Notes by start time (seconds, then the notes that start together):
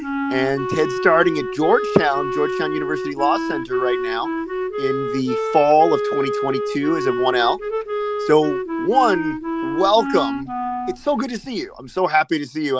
0.00 C#4
0.54 F#4
1.57 G#4
2.09 F#4
3.14 E4
3.68 F#4
4.20 E4
4.45 F#4
4.70 G#4
5.25 A4
5.76 G#4
6.79 F#4
7.58 G#4
7.70 A4
7.85 G#4
8.39 F#4
8.65 E4
8.88 D#4
9.40 E4
9.94 C#4
10.44 B3